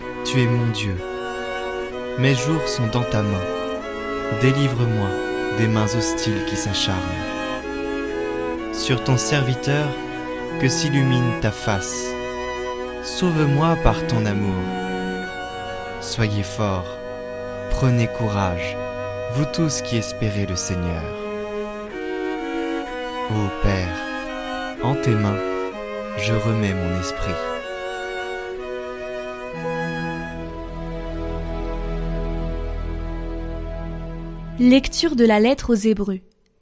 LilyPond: <<
  \new Staff \with { instrumentName = "violin" } { \time 4/4 \tempo 4 = 63 b'4 fis''4 dis''2 | e''4 fis''4 gis''2~ | gis''4 fis''2 gis''4 | fis''8 b''4 gis''4. fis''4~ |
fis''4 dis''2.~ | dis''2. fis''4~ | fis''4 gis''8 fis''8 e''4 dis''4 | e''4 fis''4 dis''4 gis''4 | }
  \new Staff \with { instrumentName = "violin" } { \time 4/4 fis'4 cis''4 b'4 dis''4 | cis''4 b'2 dis''4 | gis'4 cis''4 b'4. cis''8 | dis''2 b'4 ais'4 |
cis''4 b'2.~ | b'2. ais'4 | b'8 cis''8 dis''4 gis'8 ais'8 c''4 | cis''2 b'2 | }
  \new Staff \with { instrumentName = "viola" } { \time 4/4 dis'4 fis'4. gis'8 a'4 | gis'4 fis'4 e'4 dis'4 | e'2 dis'4 e'4 | fis'2 e'8 dis'8 cis'4 |
fis'1~ | fis'2 gis'4 fis'8 e'8 | dis'2 e'8 fis'8 gis'4~ | gis'4 fis'2 b4 | }
  \new Staff \with { instrumentName = "cello" } { \time 4/4 b4 ais4 b4 c'4 | cis'4 dis'4 e'8 dis'8 cis'8 c'8 | cis'8 b8 a4 b4 e4 | b2 e4 fis4 |
ais4 b2.~ | b4. ais8 gis4 dis'8 cis'8 | b8 ais8 c'4 cis'4 gis4 | cis'8 b8 ais4 b4 e4 | }
>>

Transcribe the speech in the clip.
tu es mon Dieu. Mes jours sont dans ta main. Délivre-moi des mains hostiles qui s'acharnent. Sur ton serviteur, que s'illumine ta face. Sauve-moi par ton amour. Soyez forts, prenez courage vous tous qui espérez le Seigneur. Ô Père, en tes mains, je remets mon esprit. Lecture de la lettre aux Hébreux.